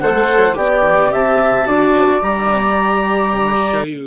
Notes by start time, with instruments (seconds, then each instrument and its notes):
0.00 bassoon A3, viola A4, flute C5, clarinet F#5
0.53 bassoon B3, viola G4, flute D5, clarinet G5
1.12 bassoon C4, flute E5, clarinet A5
1.65 bassoon D4, viola F#4, flute D5
2.21 bassoon G3, viola G4, clarinet A#5